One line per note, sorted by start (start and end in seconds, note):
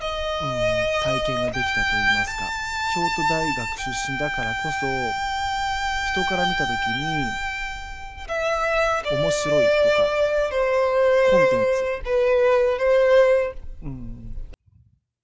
0.00 1.50 D#5
1.53 2.26 G5
2.26 3.76 A5
3.77 8.27 G5
8.28 9.03 E5
9.04 10.51 D5
10.51 12.01 C5
12.05 12.78 B4
12.78 13.53 C5